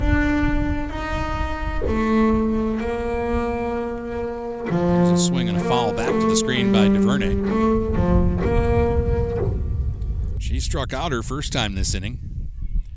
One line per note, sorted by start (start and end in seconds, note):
0.00 0.89 D4
0.89 1.83 D#4
1.87 2.80 A3
2.80 4.67 A#3
4.69 5.60 F3
5.60 6.07 A#3
6.10 6.55 A3
6.55 7.48 G3
7.49 7.95 A3
7.95 8.42 F3
8.44 9.37 A#3